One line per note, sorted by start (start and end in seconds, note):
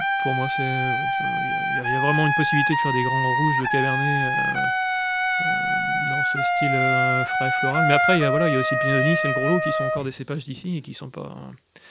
0.00 1.82 G5
1.83 2.71 G#5
2.71 3.62 A#5
3.63 4.54 G#5
4.54 6.36 F#5
6.36 7.27 F5
7.27 7.72 F#5
7.73 8.19 F5
8.19 10.00 D#5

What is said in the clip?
pour moi, c'est il y, a vraiment une possibilité de faire des grands rouges de Cabernet dans ce style frais floral. Mais après, il y a, voilà, il y a aussi le Pinot Denis et le Gros Lot qui sont encore des cépages d'ici et qui sont pas